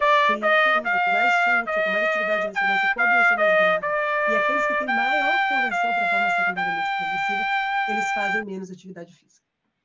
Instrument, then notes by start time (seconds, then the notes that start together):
trumpet
0.00 D5
0.41 D#5
0.84 F5
1.66 D#5
2.54 G5
2.97 F5
3.37 D#5
3.82 D5
4.87 G5
5.70 F5
6.56 G5